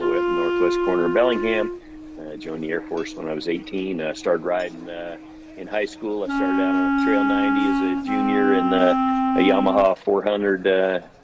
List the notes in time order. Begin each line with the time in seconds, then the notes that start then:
0.00 F4
1.78 D#4
6.26 C#4
8.04 C4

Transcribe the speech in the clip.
the way up in the northwest corner of Bellingham. Uh, joined the Air Force when I was 18. Uh, started riding uh, in high school. I started out on a Trail 90 as a junior and a Yamaha 400 uh,